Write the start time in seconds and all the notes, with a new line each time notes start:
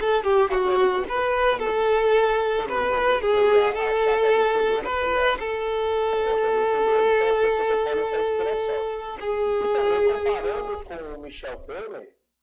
0.00 A4
0.24 G4
0.50 F#4
1.08 B4
1.59 A4
2.68 B4
3.21 G#4
3.74 A4
4.84 B4
5.39 A4
9.20 G#4